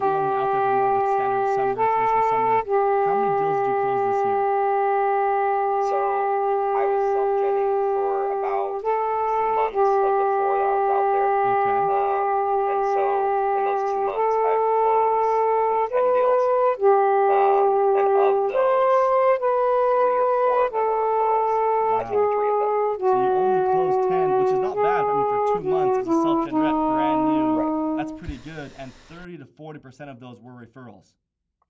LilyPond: \new Staff \with { instrumentName = "saxophone" } { \time 4/4 \tempo 4 = 68 g'2 a'4 g'4~ | g'1~ | g'2 a'4 g'4~ | g'1 |
a'2 b'4 g'4~ | g'4 c''4 b'4. a'8~ | a'4 gis'4 fis'2 | gis'4 fis'8 e'8 dis'2 | }